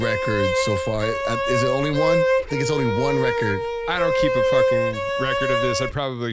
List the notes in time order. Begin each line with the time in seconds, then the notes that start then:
0.00 C5
1.00 C#5
1.93 C5
2.48 A#4
3.95 C5
4.93 C#5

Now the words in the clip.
record so far. Is it only one? I think it's only one record. I don't keep a fucking record of this. I probably